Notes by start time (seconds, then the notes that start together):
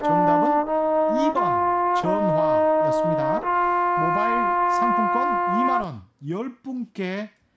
0.00 D4
0.66 D#4
1.35 F4
2.03 D#4
3.42 F4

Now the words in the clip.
정답은 2번 전화였습니다. 모바일 상품권 2만원 10분께